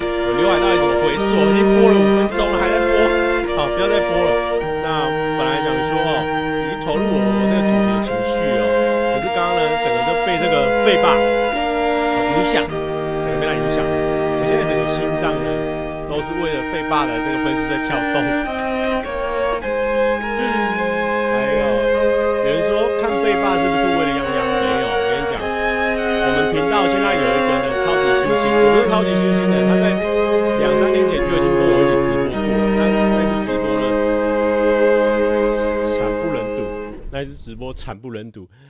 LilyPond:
<<
  \new Staff \with { instrumentName = "violin" } { \time 4/4 \tempo 4 = 52 d''4 dis''4 f''4 d''4 | g''2 dis''4 f''4~ | f''2. dis''4~ | dis''2 g''2~ |
g''4 gis''2 dis''4 | f''4 fis''4 gis''8 fis''8 f''4 | fis''8 f''8 dis''2 cis''4 | dis''4 c''2. | }
  \new Staff \with { instrumentName = "violin" } { \time 4/4 ais'2 c''4 ais'4~ | ais'2. c''4 | ais'4 b'4 ais'4 g'4~ | g'2 ais'2 |
dis''8 cis''8 c''8 ais'8 c''2 | cis''2 dis''4 cis''4~ | cis''2 c''4 gis'4 | ais'4 gis'2. | }
  \new Staff \with { instrumentName = "viola" } { \time 4/4 f'4 g'4 f'2 | dis'1~ | dis'2 d'4 ais4~ | ais2 dis'2~ |
dis'2. gis'4~ | gis'4 ais'4 gis'2 | fis'8 gis'8 ais'4 gis'8 fis'8 f'4 | dis'1 | }
  \new Staff \with { instrumentName = "cello" } { \time 4/4 ais4 g4 a4 ais4 | dis2 g4 gis4 | ais4 gis4 ais4 dis4~ | dis2 dis'4. d'8 |
c'8 ais8 gis2. | cis'4 c'8 ais8 c'4 cis'8 c'8 | ais8 gis8 fis4 gis4 cis4 | g4 gis2. | }
>>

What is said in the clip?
我的刘海到底怎么回事？我已经播了五分钟了，还在播。好，不要再播了。那本来想说哦，已经投入我我这个主题的情绪哦，可是刚刚呢，整个就被这个废爸哦影响了，整个被他影响了。我现在整个心脏呢，都是为了废爸的这个分数在跳动。哎呦，有人说看废爸是不是为了泱泱？没有，我跟你讲，我们频道现在有一个呢超级新星，也不是超级新星的，他在。两三年前就已经跟我一起直播过了，那那一次直播呢，惨不忍睹。那一次直播惨不忍睹。